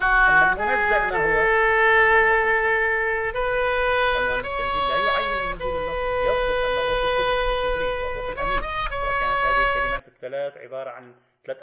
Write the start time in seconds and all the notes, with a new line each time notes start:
0.00 F#4
0.58 G#4
1.13 A4
3.34 B4
4.43 C#5
5.59 B4
8.35 C#5
8.61 D#5
8.90 C#5